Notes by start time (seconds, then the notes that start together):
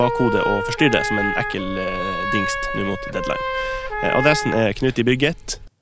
0.00 A#4
0.77 G#4
1.57 C#5
3.12 C5
3.90 G#4